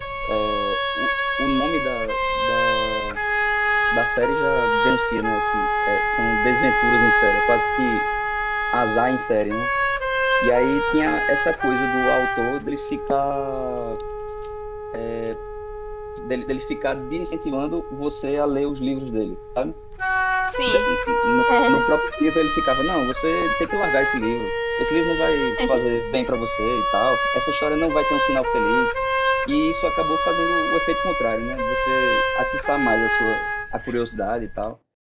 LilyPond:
\new Staff \with { instrumentName = "oboe" } { \time 4/4 \tempo 4 = 57 cis''2 c''4 gis'4 | ais'4 gis'2.~ | gis'4 cis''8 c''8 ais'8 gis'8 g'4 | gis'1~ |
gis'2. fis'8 b'8 | ais'4 dis''4 cis''8 gis'8 ais'4~ | ais'4 cis''4. c''8 ais'8 c''8 | cis''2 c''4 gis'4 | }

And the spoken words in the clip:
É, o, o nome da, da, da série já denuncia, né? Que é, são desventuras em série, é quase que azar em série, né? E aí tinha essa coisa do autor dele ficar é, dele, dele ficar desincentivando você a ler os livros dele, sabe? Sim, No, É. no próprio livro ele ficava, não, você tem que largar esse livro. Esse livro não vai fazer bem para você e tal. Essa história não vai ter um final feliz. E isso acabou fazendo o efeito contrário, né? De Você atiçar mais a sua a curiosidade e tal.